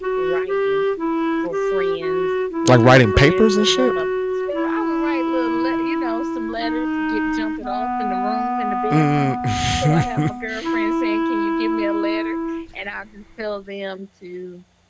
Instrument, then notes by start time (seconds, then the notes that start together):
clarinet
0.00 F#4
0.46 G4
0.97 E4
1.49 G4
1.98 F#4
2.49 E4
3.00 F#4
4.52 E4
6.57 D#4
7.60 B3
10.61 E4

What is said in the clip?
writing for friends. Like writing Friends papers and shit? Yeah, I would write little, le- you know, some letters to get jumping off in the room in the bedroom. So I have my Mm. girlfriend saying, "Can you give me a letter?" And I'll just tell them to